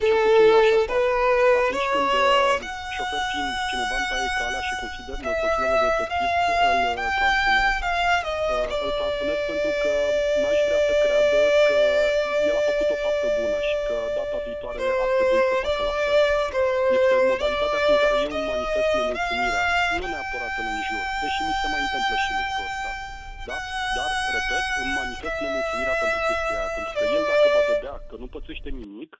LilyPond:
\new Staff \with { instrumentName = "violin" } { \time 4/4 \tempo 4 = 69 a'4 b'4 cis''4 fis''4~ | fis''2 e''4 f''4 | g''4 f''8 dis''8 d''2~ | d''1~ |
d''4 c''4 d''4 c''4 | d''4 dis''4 f''4 g''4~ | g''2. fis''4~ | fis''4 e''2 d''4 | }